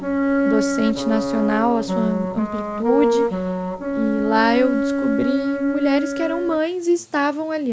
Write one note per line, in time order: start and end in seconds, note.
0.00 0.94 C#4
0.94 1.87 C#3
1.87 2.34 F#3
2.37 2.83 G#3
2.83 3.29 A#3
3.29 3.76 F#3
3.79 6.58 C#4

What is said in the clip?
docente nacional, a sua amplitude. E lá eu descobri mulheres que eram mães e estavam ali.